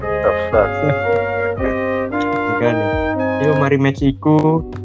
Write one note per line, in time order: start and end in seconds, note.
0.00 0.52 G#3
0.00 1.03 G#4
0.00 0.53 C5
0.00 0.52 D#5
0.52 1.04 C#4
0.52 1.58 C#5
0.52 1.56 F5
1.03 1.57 A#3
1.03 1.56 A#4
1.56 2.10 C4
1.56 2.11 G4
1.56 2.09 C5
1.56 2.08 D#5
2.09 2.62 D4
2.09 2.63 F4
2.09 3.14 A#4
2.09 2.63 F5
2.62 3.13 D#4
2.62 3.68 D#4
2.62 3.16 G5
3.13 3.66 C4
3.13 3.68 C5
3.13 3.68 G#5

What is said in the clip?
The fuck. enggak nih yo mari match iku